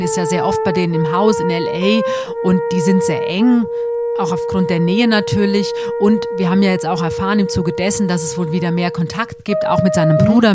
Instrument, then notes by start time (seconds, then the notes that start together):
horn
0.00 A4
0.90 A#4
1.80 C5
2.27 A#4
3.38 A4
3.60 A#4
9.48 D#5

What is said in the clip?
ist ja sehr oft bei denen im Haus in LA und die sind sehr eng auch aufgrund der Nähe natürlich. Und wir haben ja jetzt auch erfahren im Zuge dessen, dass es wohl wieder mehr Kontakt gibt, auch mit seinem mhm. Bruder,